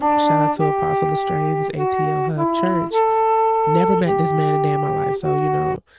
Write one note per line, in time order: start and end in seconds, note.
0.00 0.56 D4
0.56 1.72 G4
1.73 2.31 F#4
2.33 2.90 E4
2.90 4.03 A4
4.03 5.18 G4
5.19 5.76 F#4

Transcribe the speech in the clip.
shout out to apostle lestrange atl hub church never met this man a day in my life so you know